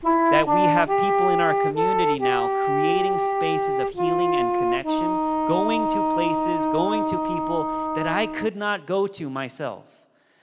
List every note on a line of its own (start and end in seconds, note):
0.02 0.44 E4
0.44 0.86 D4
0.86 1.73 G4
1.73 2.17 A4
2.17 3.91 G4
3.92 4.79 F4
4.80 8.48 D#4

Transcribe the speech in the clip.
that we have people in our community now creating spaces of healing and connection, going to places, going to people that I could not go to myself,